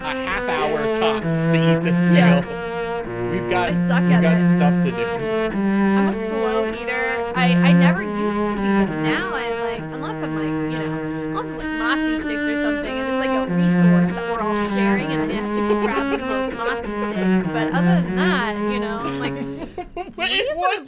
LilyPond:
\new Staff \with { instrumentName = "cello" } { \time 4/4 \tempo 4 = 98 c'8 b8 a4 e4 f4 | ais4 ais,4 f2 | ais8 a8 g4 a4 ais4 | f4 gis4 g8 dis8 ais4 |
dis2. dis'4 | d'4 c'4 f4 ais8 gis8 | g8 dis8 gis4 cis'8 c'8 ais8 gis8 | fis8 dis8 f8 fis8 gis4 cis4 | }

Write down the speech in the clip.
a half hour tops to eat this meal Yeah. We've got I we've got it. stuff to do. I'm a slow eater. I I never used to be, but now I'm like, unless I'm like, you know, unless it's like mozzie sticks or something, and it's like a resource that we're all sharing, and I have to grab the most mozzie sticks. But other than that, you know, I'm like, In what